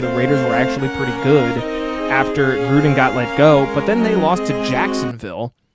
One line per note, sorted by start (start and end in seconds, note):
0.00 0.79 A3
0.00 0.77 C4
0.00 0.78 C5
0.00 0.78 F5
0.77 1.58 A#3
0.77 1.56 C#4
0.77 1.96 A#4
0.77 1.18 F#5
1.18 1.57 F5
1.57 2.34 C4
1.57 2.35 D#4
1.57 2.35 D#5
1.96 3.14 G#4
2.34 2.73 C#4
2.34 4.32 C#4
2.34 3.93 F5
2.73 3.13 C4
3.15 3.55 A#3
3.15 4.33 A#4
3.56 3.90 G#3
3.90 4.30 F#3
3.97 5.11 D#5
4.31 5.10 G#3
4.31 5.11 C4
4.31 4.72 G#4
4.73 5.11 F#4